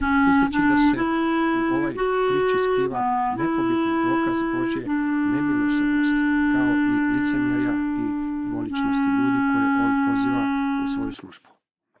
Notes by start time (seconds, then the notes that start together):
0.00 C#4
0.51 D4
0.95 E4
1.95 F#4
2.89 B3
3.36 E4
4.85 D4
8.69 C#4